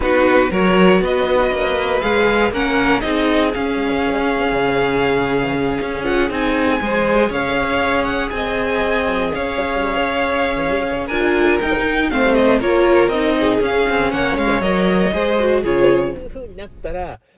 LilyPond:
<<
  \new Staff \with { instrumentName = "violin" } { \time 4/4 \tempo 4 = 119 b'4 cis''4 dis''2 | f''4 fis''4 dis''4 f''4~ | f''1 | fis''8 gis''2 f''4. |
fis''8 gis''2 f''4.~ | f''2 gis''4 g''4 | f''8 dis''8 cis''4 dis''4 f''4 | fis''8 f''8 dis''2 cis''4 | }
  \new Staff \with { instrumentName = "violin" } { \time 4/4 fis'4 ais'4 b'2~ | b'4 ais'4 gis'2~ | gis'1~ | gis'4. c''4 cis''4.~ |
cis''8 dis''2 cis''4.~ | cis''2 ais'2 | c''4 ais'4. gis'4. | cis''2 c''4 gis'4 | }
  \new Staff \with { instrumentName = "viola" } { \time 4/4 dis'4 fis'2. | gis'4 cis'4 dis'4 cis'4~ | cis'1 | f'8 dis'4 gis'2~ gis'8~ |
gis'1~ | gis'2 f'4 dis'4 | c'4 f'4 dis'4 cis'4~ | cis'4 ais'4 gis'8 fis'8 f'4 | }
  \new Staff \with { instrumentName = "cello" } { \time 4/4 b4 fis4 b4 ais4 | gis4 ais4 c'4 cis'4~ | cis'4 cis2~ cis8 cis'8~ | cis'8 c'4 gis4 cis'4.~ |
cis'8 c'2 cis'4.~ | cis'2 d'4 dis'4 | a4 ais4 c'4 cis'8 c'8 | ais8 gis8 fis4 gis4 cis4 | }
>>